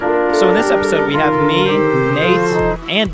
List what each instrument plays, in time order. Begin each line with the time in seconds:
0.00 tuba A#3, trombone D4, horn F4, trumpet A#4
0.30 tuba A3
0.55 tuba G3, horn G4
0.80 horn A4
1.12 tuba D#3, trombone F4, horn A#4
1.37 tuba D3
1.65 tuba D#3, trombone G4, trumpet C5
1.92 tuba C3
2.20 tuba F3, trombone F4, horn A4
2.53 trombone D#4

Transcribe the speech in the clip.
So, in this episode, we have me, Nate, and